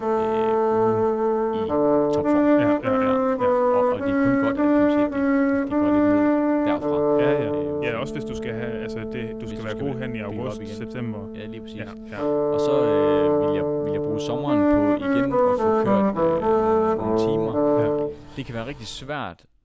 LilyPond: \new Staff \with { instrumentName = "bassoon" } { \time 4/4 \tempo 4 = 106 a2. d4 | d'4 c'4 b4 cis'4 | d'4 cis'4 d'2 | d2 a2~ |
a1~ | a4. d2~ d8~ | d4. d'4 cis'8 b8 a8 | g8 e8 a4 a,4 d4 | }